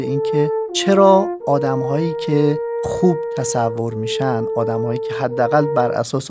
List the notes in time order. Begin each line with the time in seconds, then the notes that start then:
0.00 A4
0.68 F4
1.40 A#4
3.89 A4
5.28 A#4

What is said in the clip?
اینکه چرا آدم هایی که خوب تصور میشن آدم هایی که حداقل بر اساس